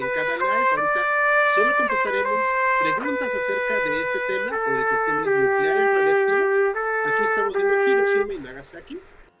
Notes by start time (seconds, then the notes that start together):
0.00 B4
0.40 C5
0.76 D5
1.89 C5
2.06 B4
2.24 C5
3.03 B4
4.51 A4
5.25 G4
6.74 A4
7.54 G4